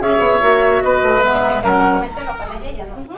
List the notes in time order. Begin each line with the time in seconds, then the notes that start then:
0.00 C#4 G#4 C#5 E5
0.19 B3
0.40 A#3 F#4
0.82 B3 B4 D#5
1.02 A3
1.20 G#3 B3 E5
1.63 F#3 C#4 A#4 F#5